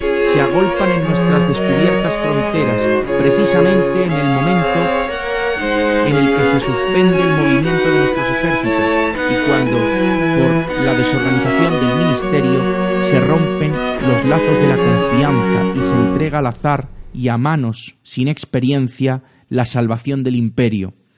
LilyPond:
<<
  \new Staff \with { instrumentName = "violin" } { \time 4/4 \tempo 4 = 118 cis''2. dis''4~ | dis''2 cis''2 | f''2 fis''2 | f''4 ais''4 gis''4 fis''4 |
gis''4 a''4 fis''4 gis''4~ | gis''4 fis''4. e''8 dis''4 | cis''2. dis''8 cis''8 | b'4 cis''4 ais'4 fis'4 | }
  \new Staff \with { instrumentName = "violin" } { \time 4/4 gis'4 ais'8 c''8 cis''2~ | cis''4 c''4 gis'2 | cis''2. c''4 | gis'4 cis''2 b'4~ |
b'4 cis''4 b'2~ | b'2 fis'2~ | fis'1 | gis'2 fis'4 cis'4 | }
  \new Staff \with { instrumentName = "viola" } { \time 4/4 f'2 gis'4 ais'4 | gis'4. fis'8 f'2 | gis'2 ais'4 dis'4 | cis'4 fis'4. e'8 fis'4 |
e'2 dis'4 e'4~ | e'4 dis'4 cis'4 b4 | ais2. b8 cis'8 | dis'4 cis'2 ais4 | }
  \new Staff \with { instrumentName = "cello" } { \time 4/4 cis'8 c'8 ais4 f4 fis4 | gis4 gis,4 cis2 | cis'4 c'4 ais4 gis4 | cis'8 b8 ais8 fis8 cis'4 dis'4 |
e'4 a4 b8 a8 gis8 fis8 | e4 b4 ais4 b4 | fis2. b8 ais8 | gis8 fis8 f8 cis8 fis4 fis,4 | }
>>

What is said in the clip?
se agolpan en nuestras descubiertas fronteras, precisamente en el momento en el que se suspende el movimiento de nuestros ejércitos y cuando, por la desorganización del ministerio, se rompen los lazos de la confianza y se entrega al azar y a manos sin experiencia la salvación del imperio.